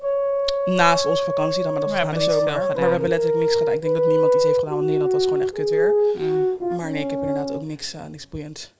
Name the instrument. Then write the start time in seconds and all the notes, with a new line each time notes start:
horn
0.00 C#5
2.14 D5
2.54 C#5
2.75 B4
2.98 A#4
3.82 B4
4.67 F#4
5.53 G#4
6.16 F#4
6.60 F4
6.82 C#4